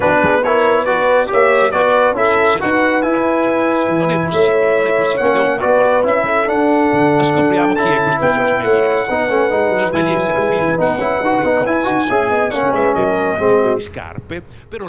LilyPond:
<<
  \new Staff \with { instrumentName = "trumpet" } { \time 4/4 \tempo 4 = 139 b'4 cis''4 d''4 e''4 | d''4 e''4 fis''4 gis''4~ | gis''2 e''2 | fis''4 d''4 e''4 fis''4~ |
fis''4. g''8 a''4 g''4 | fis''2. gis''4~ | gis''4 fis''2 gis''4~ | gis''4 fis''8 e''8 dis''2 | }
  \new Staff \with { instrumentName = "horn" } { \time 4/4 fis'8 gis'8 ais'4 b'4 cis''4 | b'4 a'4 b'2~ | b'2 cis''2~ | cis''4 b'4. a'4.~ |
a'2. b'4 | cis''4 b'2.~ | b'1 | e''8 dis''8 cis''8 b'8 ais'4 gis'8 fis'8 | }
  \new Staff \with { instrumentName = "trombone" } { \time 4/4 d'4 e'4 fis'4 g'4 | fis'4 e'4 fis'4 e'4~ | e'1 | cis'4 fis'4 e'4 d'4~ |
d'2 e'2~ | e'4 dis'8 cis'8 dis'4 e'4~ | e'4 dis'8 e'8 fis'8 dis'8 e'8 fis'8 | gis'4 cis'2 c'4 | }
  \new Staff \with { instrumentName = "tuba" } { \time 4/4 b2. ais4 | b4 cis'4 dis'4 e'4~ | e'4 e4 a2 | ais4 b4 cis'4 d'4 |
d4 d'4 cis'4 b4 | a4 b8 a8 gis8 fis8 e8 fis8 | gis8 e8 b8 cis'8 dis'8 b8 e'8 dis'8 | cis'8 b8 ais8 gis8 fis4 gis4 | }
>>